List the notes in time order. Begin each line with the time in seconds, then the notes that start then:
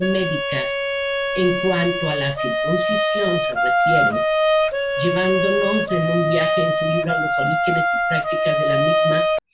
0.00 C#5
2.36 D#5
3.54 F5
4.11 D#5
4.71 C#5
5.87 D#5
7.07 F5
8.23 D#5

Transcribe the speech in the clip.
médicas en cuanto a la circuncisión se refiere, llevándonos en un viaje en su libro a los orígenes y prácticas de la misma